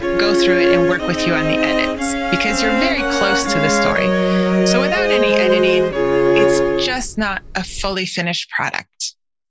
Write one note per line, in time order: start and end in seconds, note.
0.00 0.99 C#4
0.00 0.98 F4
0.00 2.95 G#4
0.00 0.99 C#5
0.98 1.97 C4
0.98 1.96 D#4
0.98 1.97 D#5
1.97 2.46 C#4
1.97 3.92 C#4
1.97 2.96 F5
2.48 2.94 C4
2.94 3.43 A#3
2.94 4.92 C#5
2.94 3.45 F#5
3.45 3.95 G#3
3.45 3.94 F5
3.92 4.92 F#3
3.92 4.91 A#4
3.92 5.91 D#5
4.92 5.90 G#3
4.92 5.41 G#4
4.92 5.93 C5
5.41 5.90 F#4
5.90 6.88 C#3
5.90 6.93 F4
5.90 6.91 G#4
5.90 6.90 C#5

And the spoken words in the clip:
go through it and work with you on the edits because you're very close to the story. So without any editing, it's just not a fully finished product.